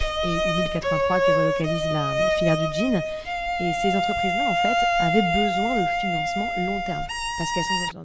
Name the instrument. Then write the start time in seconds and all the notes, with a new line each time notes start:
violin
0.00 D#5
0.82 C#5
1.63 D#5
3.24 F5
7.08 A#5